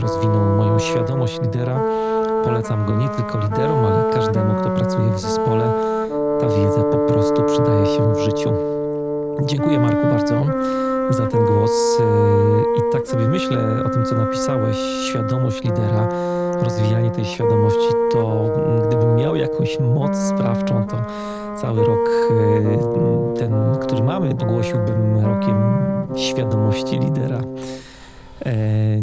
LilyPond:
\new Staff \with { instrumentName = "bassoon" } { \time 4/4 \tempo 4 = 69 e2 a4 gis4 | a4 fis4 a4 d4~ | d2. d'4 | c'4 ais2 c'4~ |
c'2 f2 | ais4 dis2 g4 | gis4 ais4 ais,4 c4 | f4 g4 c2 | }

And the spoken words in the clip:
rozwinął moją świadomość lidera. Polecam go nie tylko liderom, ale każdemu, kto pracuje w zespole. Ta wiedza po prostu przydaje się w życiu. Dziękuję Marku bardzo za ten głos. Y, I tak sobie myślę o tym, co napisałeś, świadomość lidera, rozwijanie tej świadomości, to gdybym miał jakąś moc sprawczą, to cały rok y, ten, który mamy, ogłosiłbym rokiem świadomości lidera. E,